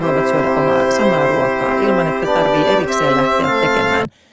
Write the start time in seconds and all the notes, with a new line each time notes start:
0.00 C3 E4 G4 C5
1.64 C4
2.24 B3 D4 D5
2.85 C4 E5
3.43 A3 A4 F5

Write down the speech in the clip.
voivat syödä omaa samaa ruokaa ilman, että tarvii erikseen lähteä tekemään